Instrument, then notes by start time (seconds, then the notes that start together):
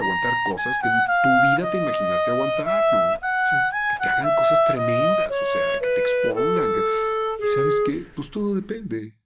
clarinet
0.00 A#5
0.56 G#5
0.82 F#5
1.07 F5
1.60 D#5
2.64 E5
3.21 F#5
3.71 G#5
3.99 F#5
4.22 E5
4.75 D#5
5.29 C#5
5.80 B4
6.34 A4
7.39 G#4